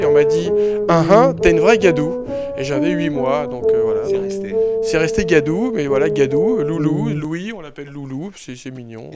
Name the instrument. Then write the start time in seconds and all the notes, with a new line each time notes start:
tuba
0.00 A3
0.44 G#3
0.88 E3
1.39 A3
1.80 B3
2.27 C#4
2.72 D4
3.14 B3
3.61 A3
4.05 G3
4.50 A3
5.87 G#3
6.29 A3
6.74 D3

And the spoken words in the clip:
Et on m'a dit, un un, t'es une vraie Gadou. Et j'avais 8 mois, donc euh, voilà. C'est resté. C'est resté Gadou, mais voilà, Gadou, Loulou, Louis, on l'appelle Loulou, c'est, mignon.